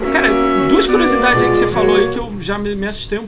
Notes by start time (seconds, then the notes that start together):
0.00 A#3 C#4 F#4 E5
0.87 B3 D5
1.07 A#3
1.32 B2 G#3 F4
1.71 F#3 A#3 F#4 C#5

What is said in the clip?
Cara, duas curiosidades aí que você falou aí que eu já me, me assustei um